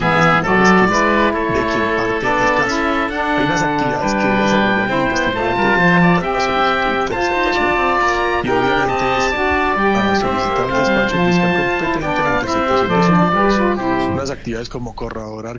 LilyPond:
<<
  \new Staff \with { instrumentName = "oboe" } { \time 4/4 \tempo 4 = 135 e''4 d''2 cis''4~ | cis''4 d''4 e''4 fis''4~ | fis''4 g''2. | a''2 g''2 |
a''2 ais''4 g''4 | a''2 g''4 e''4 | f''4 a''2 g''8 f''8 | e''4 d''2 c''4 | }
  \new Staff \with { instrumentName = "oboe" } { \time 4/4 gis'4 a'4 b'4 a'4~ | a'1~ | a'4 b'2 c''4~ | c''8 ais'8 c''8 d''8 e''2 |
c''4 d''2 ais'4 | dis''4 d''2 c''4~ | c''2. d''4 | c''2 b'4 g'4 | }
  \new Staff \with { instrumentName = "saxophone" } { \time 4/4 b4 fis'4 e'2~ | e'4 d'4 e'4 d'4~ | d'2. e'4 | f'2 g'2 |
f'2. g'4~ | g'4 fis'4 g'2 | c'4 f'4. e'8 d'4 | e'8 g'8 a'8 d'8 g'8 f'8 e'4 | }
  \new Staff \with { instrumentName = "cello" } { \time 4/4 e4 fis4 gis4 a4~ | a4 b4 cis'4 d'4 | d4 g2 c'8 b8 | a8 g8 f4 c'2 |
f'8 dis'8 d'8 c'8 ais4 dis'8 d'8 | c'4 d'4 g4 c'8 ais8 | a8 g8 f4 f'4 b4 | c'4 f4 g4 c4 | }
>>